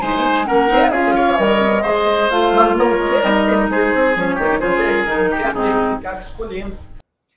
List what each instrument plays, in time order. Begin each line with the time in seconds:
0.00 bassoon G#3, clarinet D#4, oboe C5, flute G#5
0.45 bassoon A#3, clarinet C#4, oboe A#4, flute F#5
0.67 bassoon C4, clarinet D#4
0.90 bassoon C#4, clarinet F4, oboe G#4, flute F5
1.15 oboe C#5
1.37 bassoon G3, clarinet A#4, flute D#5
1.82 bassoon G#3, clarinet G#4, oboe C5
2.30 bassoon A3, clarinet F4, flute F5
2.77 bassoon A#3, oboe A#4, flute C#5
2.98 bassoon G#3
3.21 bassoon G3, clarinet D#4, flute D#5
3.69 bassoon G#3, oboe G#4, flute C5
3.94 bassoon C4
4.15 bassoon F3, clarinet C#4, flute C#5
4.35 bassoon D#3, clarinet D#4, oboe G4
4.59 bassoon C#3, clarinet F4, oboe G#4, flute C5
4.84 flute A#4
5.05 bassoon D#3, clarinet D#4
5.30 oboe G4
5.42 clarinet C#4
5.51 bassoon G#2, clarinet C4, oboe D#4, flute G#4